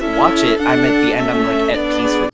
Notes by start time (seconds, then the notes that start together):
0.00 C#4 E4 A4 E5
0.57 D4 F#5
1.14 A3 C#4 E5
1.72 B3 D4 D5
2.01 G#4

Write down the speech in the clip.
watch it, I'm at the end I'm like at peace with